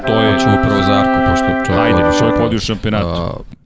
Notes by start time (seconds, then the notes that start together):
0.00 C3 C4 G4 E5
0.84 C4
1.67 B3 D4 D5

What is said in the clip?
To je... Hoćemo prvo za Arko, pošto čovjek Hajde, vodi u šampionatu. Čovjek vodi u šampionatu. A,